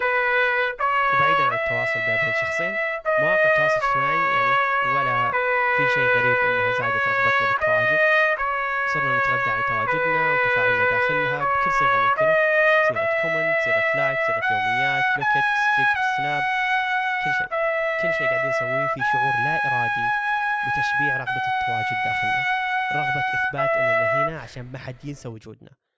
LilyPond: \new Staff \with { instrumentName = "trumpet" } { \time 4/4 \tempo 4 = 79 b'4 cis''4 e''2 | dis''4 cis''2 b'4~ | b'4 cis''4 dis''4 cis''4~ | cis''4 b'2 cis''4 |
dis''4 e''2 fis''4 | gis''4 fis''2 e''4~ | e''4 gis''2. | fis''2. e''4 | }